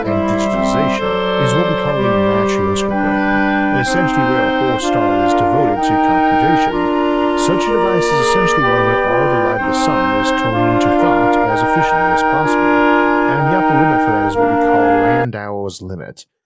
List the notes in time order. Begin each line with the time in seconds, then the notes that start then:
0.00 G3 E4 C5 E5
0.51 C4
0.97 F#3 A4 D5
1.95 G3 G4
2.88 D4 B4 G5
3.84 C4 D#4 C5
4.80 D4 F4 F5
5.30 A#4
5.75 D#4 G5
6.68 D4 F4 A#5
7.64 A#3 D5
8.14 G#4
8.60 B3 G4 G5
9.07 F4
9.57 C4 D#4 C5
10.51 D4 F4 F5
10.98 A#4
11.45 D#4 G5
12.41 D4 F4 G#5
13.36 D#4 G5
14.33 A#3 D4 F5
14.80 G#4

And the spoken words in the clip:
and digitization, is what we call a Matryoshka brain, essentially where a whole star is devoted to computation. Such a device is essentially one where all the light of the sun is turned into thought as efficiently as possible, and the upper limit for that is what we call Landauer's limit.